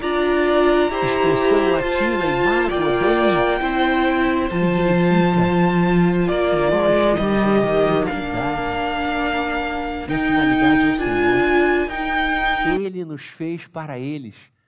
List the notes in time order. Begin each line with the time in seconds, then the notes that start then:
0.00 D4 F4 D5 A#5
0.89 E4 G4 C5
1.79 F4 A5
2.68 A#3 D5 G5
3.60 C4 E4 C5
4.50 F3 F4 A5
6.25 A#3 A#4 D5
6.71 G#3
7.15 G3 G4 D#5
7.62 D#3
8.06 A#3 D4 F5
10.08 D#4 G5
10.97 D4 F4 G#5
11.87 D#4 G5